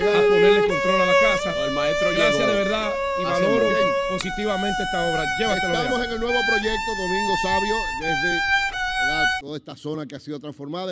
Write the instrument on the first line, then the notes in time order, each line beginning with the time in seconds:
violin
0.00 G#4
0.69 C#5
1.38 D5
2.82 C#5
4.22 F#5
6.27 G5
6.62 A5
8.01 G5
8.72 F#5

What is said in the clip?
a ponerle control a la casa. No, el maestro Gracias llegó de verdad y hace valoro positivamente esta obra. Llévatelo. Estamos en el nuevo proyecto Domingo Sabio, desde ¿verdad? toda esta zona que ha sido transformada.